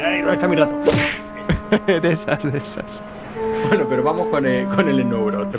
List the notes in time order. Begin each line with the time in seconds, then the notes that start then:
0.00 D4
1.12 G#3
3.33 A3
4.42 G3